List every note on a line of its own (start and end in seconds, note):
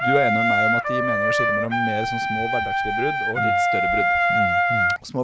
0.00 0.82 F5
0.84 1.66 D5
1.70 3.34 G5
3.34 4.96 F5